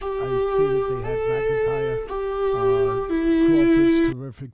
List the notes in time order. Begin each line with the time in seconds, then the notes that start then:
0.00 G4
1.03 A4
2.08 G4
3.09 E4